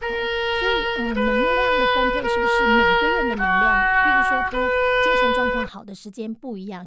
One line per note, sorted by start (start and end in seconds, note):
0.01 1.14 A#4
1.15 2.23 B4
2.23 3.36 A#4
3.38 4.51 F#4
4.53 5.66 B4